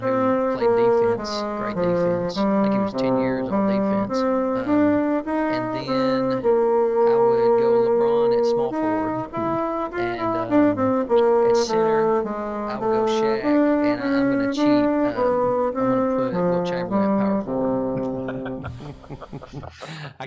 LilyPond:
\new Staff \with { instrumentName = "bassoon" } { \time 4/4 \tempo 4 = 103 c'4 ais4 gis4 f4 | g4 c4 g4 c'4 | d'4 dis'4 c'4 ais4~ | ais2. dis'4 |
e'4 f'8 e'8 d'8 c'8 ais4 | a4 gis4 a4 d'4 | cis'4 d'4 b4 c'4 | f4 g4 c2 | }